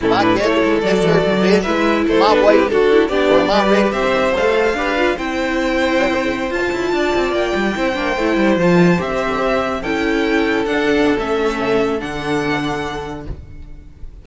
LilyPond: <<
  \new Staff \with { instrumentName = "violin" } { \time 4/4 \tempo 4 = 145 a'8 b'8 cis''4 d''2 | e''4 c''8 b'4 a'4 d''8~ | d''4. e''4 f''4.~ | f''8 g''2.~ g''16 a''16~ |
a''4.~ a''16 g''2~ g''16~ | g''8. a''4 e''2 g''16~ | g''4.~ g''16 fis''4~ fis''16 e''4~ | e''4 fis''2. | }
  \new Staff \with { instrumentName = "violin" } { \time 4/4 e'4 a'2. | b'4 a'4 g'8 fis'4 g'8~ | g'8 b'4 c''2 b'8~ | b'8 c''2.~ c''8~ |
c''8. d''2 c''4~ c''16~ | c''2.~ c''8. a'16~ | a'1~ | a'1 | }
  \new Staff \with { instrumentName = "viola" } { \time 4/4 cis'8 d'8 e'4 fis'2 | e'4. d'8 e'8 fis'8 e'8 d'8~ | d'8 g'2 a'4 g'8 | f'8 e'2.~ e'16 f'16~ |
f'2~ f'8. e'8 d'8 e'16~ | e'8. f'4 g'2 e'16~ | e'4.~ e'16 d'4~ d'16 cis'4~ | cis'4 d'2. | }
  \new Staff \with { instrumentName = "cello" } { \time 4/4 a,4 a8 gis8 fis8 e8 fis4 | gis4 a8 b8 c'8 d'4 b8~ | b8 g4 c'4 a4 d'8~ | d'8 c'2.~ c'16 f'16~ |
f'16 e'8 d'8 c'8 ais8 g8 c'8 ais8 a16~ | a16 g8 f4 c'2 cis'16~ | cis'4.~ cis'16 d'4~ d'16 a4~ | a4 d2. | }
>>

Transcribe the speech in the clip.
Have I gathered the necessary provisions? Am I waiting or am I ready for when winter gets here? I better be because winter's coming. If you need to answer this Lord's invitation, let that be known as we stand and as we sing.